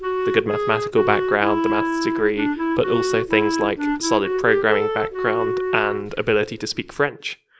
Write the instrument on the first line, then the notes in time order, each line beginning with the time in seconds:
clarinet
0.00 F#4
0.43 G#4
0.93 F#4
1.38 E4
2.34 D4
2.55 E4
2.80 F#4
3.26 E4
3.74 D4
3.99 E4
4.21 F#4
4.42 G4
4.64 A4
5.11 F#4